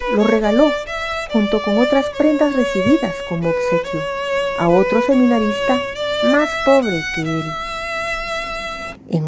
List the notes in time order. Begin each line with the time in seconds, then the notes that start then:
0.00 B4
0.19 C#5
0.43 D5
0.86 E5
1.29 D5
2.13 C#5
3.42 B4
3.83 C#5
4.68 B4
5.11 C#5
5.95 D5
6.38 E5
6.82 F#5
7.24 E5